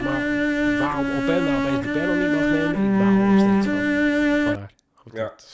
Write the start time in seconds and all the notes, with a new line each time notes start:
0.00 D4
0.92 C#4
1.84 D4
2.75 G3
3.65 D4